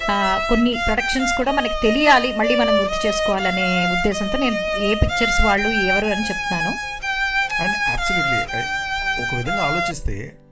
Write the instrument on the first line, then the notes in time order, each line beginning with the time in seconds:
violin
0.00 E5
0.72 F5
0.98 G5
1.18 F5
1.46 D#5
2.42 D5
2.87 D#5
3.38 F5
4.11 D#5
5.08 F5
5.57 G5
6.03 G#5
7.01 G5
7.49 G#5
7.97 F5
8.48 G5
9.46 F5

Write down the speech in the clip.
కొన్ని ప్రొడక్షన్స్ కూడా మనకి తెలియాలి మళ్ళీ మనం గుర్తు చేసుకోవాలనే ఉద్దేశంతో నేను ఏ పిక్చర్స్ వాళ్ళు ఎవరు అని చెప్తున్నాను. అండ్ అబ్సల్యూట్లీ ఒక విధంగా ఆలోచిస్తే